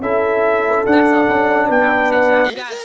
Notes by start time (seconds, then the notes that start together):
0.00 C#4 E4 A4 E5
0.85 D4 F#5
1.27 C#4
1.67 B3 B4 G5
2.11 F#5